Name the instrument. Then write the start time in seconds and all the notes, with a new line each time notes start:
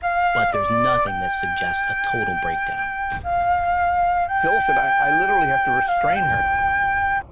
flute
0.01 F5
0.53 D5
1.06 G5
3.23 F5
4.28 G5
5.88 F5
6.14 G5